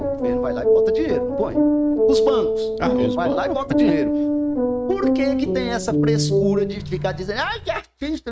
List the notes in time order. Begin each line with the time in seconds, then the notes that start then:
0.00 C#4
0.20 B3
0.63 A3
1.08 B3
1.28 C#4
1.54 D4
1.96 A3
2.83 B3
3.25 C#4
3.71 D4
4.55 B3
5.01 C4
5.45 F#3
5.88 D3
6.29 G3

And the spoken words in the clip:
o governo vai lá e bota dinheiro, não põe. Os bancos, Ah, os vai lá bancos. e bota dinheiro. Por que que tem essa frescura de ficar dizendo, ai, que artista,